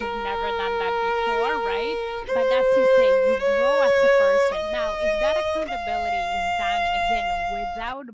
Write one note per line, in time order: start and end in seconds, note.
0.00 2.24 A#4
2.27 3.40 C5
3.40 4.51 C#5
4.51 5.64 D#5
5.67 7.93 F5